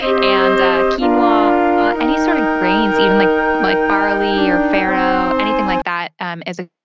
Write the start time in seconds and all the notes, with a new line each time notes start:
0.00 C4 G4 C5 D#5
0.99 D4 F4 A#4 F5
1.93 D#4 G5
2.92 D#3
3.89 D#4
4.35 D4
4.84 C4 C5
5.35 G#5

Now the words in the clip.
and uh, quinoa, uh, any sort of grains, even like like barley or farro, anything like that, um, is a